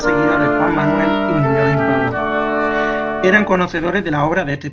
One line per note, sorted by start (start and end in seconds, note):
0.00 0.36 A#3
0.00 1.41 D4
0.00 0.71 F4
0.00 0.71 D5
0.37 0.72 A3
0.71 1.42 G3
0.71 1.41 A#4
0.71 2.10 E5
1.41 2.13 A3
1.41 2.13 C#4
1.41 1.77 A4
1.77 2.11 G4
2.10 3.56 D3
2.10 3.54 A3
2.10 3.52 F#4
2.10 3.52 D5